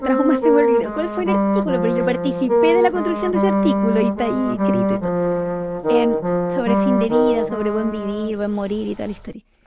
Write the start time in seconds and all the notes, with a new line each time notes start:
0.00 C4
0.41 A#3
0.82 G#3
1.24 G3
1.65 F3
2.47 A#3
2.93 G#3
3.32 G3
4.15 G#3
4.57 G3
5.00 F3
5.82 D#3
6.21 F3
6.65 G3
7.08 D#3
7.48 G#3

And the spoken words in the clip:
trauma se me olvidó cuál fue el artículo, pero yo participé de la construcción de ese artículo y está ahí escrito y todo. Em, sobre fin de vida, sobre buen vivir, buen morir y toda la historia.